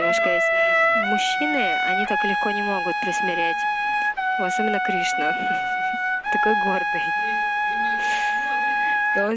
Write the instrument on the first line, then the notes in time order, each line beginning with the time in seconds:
trumpet
0.00 E5
1.03 F#5
2.06 G#5
4.16 F#5
6.23 G#5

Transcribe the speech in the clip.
немножко есть. Мужчины, они так легко не могут присмиреть. Особенно Кришна. Такой гордый. Он